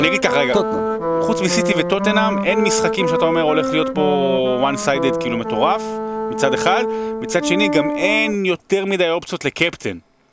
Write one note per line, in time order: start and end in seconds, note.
0.00 0.22 C4
0.25 0.49 B3
0.50 0.98 A3
0.98 1.46 E3
1.46 1.95 F3
1.97 2.46 G3
2.47 2.96 A3
2.96 3.45 B3
3.45 3.94 C4
3.94 4.42 F#3
4.42 4.91 G#3
4.91 5.40 E3
5.42 7.37 A3
7.37 8.35 D4